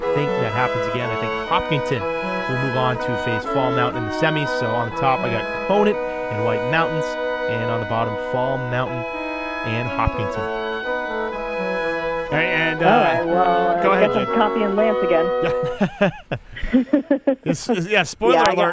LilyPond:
<<
  \new Staff \with { instrumentName = "oboe" } { \time 4/4 \tempo 4 = 122 e''2 fis''2 | gis''2 fis''4 e''4 | fis''2 gis''2 | fis''1~ |
fis''2 gis''2~ | gis''4 fis''2 gis''4~ | gis''4 fis''4 gis''4 fis''4 | e''2 dis''2 | }
  \new Staff \with { instrumentName = "violin" } { \time 4/4 gis'8 a'8 b'4 cis''4 b'4~ | b'2. a'4 | fis'4 b'2.~ | b'1~ |
b'1 | cis''2 b'2~ | b'2. a'4 | gis'4 fis'2. | }
  \new Staff \with { instrumentName = "trombone" } { \time 4/4 b4 e'2 dis'4 | e'2 dis'4 e'4 | dis'2 e'2 | dis'1~ |
dis'2 e'2~ | e'2 dis'4 e'4~ | e'4 dis'4 e'8 dis'8 cis'4 | b4 cis'4 b2 | }
  \new Staff \with { instrumentName = "bassoon" } { \time 4/4 e8 fis8 gis4 a4 b4 | e8 fis8 gis8 a8 b4 cis'4 | dis'4 b4 e8 fis8 gis8 e8 | b1~ |
b2 e'8 dis'4. | cis'8 b8 a4 b8 a8 gis8 fis8 | e4 b,4 e4 fis4 | gis4 ais4 b2 | }
>>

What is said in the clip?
think that happens again. I think Hopkinton will move on to face Fall Mountain in the semis. So on the top, I got Conant and White Mountains, and on the bottom, Fall Mountain and Hopkinton. And uh, All right. Well, I go ahead, guess I'm copying Lance again. this is- yeah, spoiler Yeah, I alert.